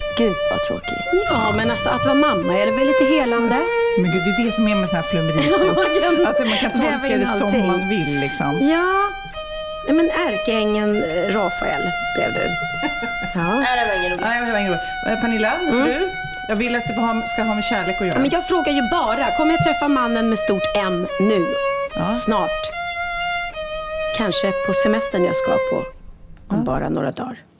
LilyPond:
\new Staff \with { instrumentName = "violin" } { \time 4/4 \tempo 4 = 74 d''4 f''4 d''4 c''4 | ais'4 f''8 dis''8 d''2 | g''2.~ g''8 dis''8~ | dis''4. f''2~ f''8~ |
f''8 gis''4 fis''2~ fis''8~ | fis''8 f''2 fis''4 f''8~ | f''8 dis''4. cis''4 dis''4 | f''4 dis''4 cis''4 c''4 | }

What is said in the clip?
Gud vad tråkig. Ja, men alltså att vara mamma är väl lite helande? Men gud, det är det som är med såna här flummerikort. att man kan tolka det som man vill. Liksom. Ja. Nej, men ärkeängeln eh, Rafael blev du. Ja. Nej, det var ingen rolig. Nej, det var ingen rolig. Eh, Pernilla, nu får du. Jag vill att det ska ha med kärlek att göra. Men jag frågar ju bara, kommer jag träffa mannen med stort M nu? Ja. Snart? Kanske på semestern jag ska på om bara några dagar.